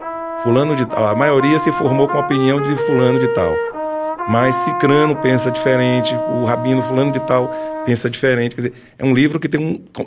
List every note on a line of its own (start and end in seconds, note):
0.00 0.88 E4
0.88 1.35 D#4
1.38 1.85 F4
1.85 2.08 D#4
2.08 2.30 F4
2.30 2.53 G4
2.57 2.76 G#4
2.76 3.70 A#4
3.73 4.18 D#4
4.18 5.12 F4
5.12 7.93 D#4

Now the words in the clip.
Fulano de tal. A maioria se formou com a opinião de fulano de tal. Mas Cicrano pensa diferente, o Rabino fulano de tal pensa diferente. Quer dizer, é um livro que tem um,